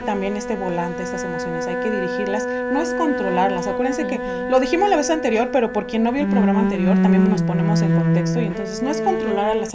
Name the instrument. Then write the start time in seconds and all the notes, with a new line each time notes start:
cello
0.00 B3
6.19 G3
6.76 F#3
7.34 E3
8.52 A3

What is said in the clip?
también este volante, estas emociones, hay que dirigirlas, no es controlarlas. Acuérdense que lo dijimos la vez anterior, pero por quien no vio el programa anterior, también nos ponemos en contexto y entonces no es controlar a las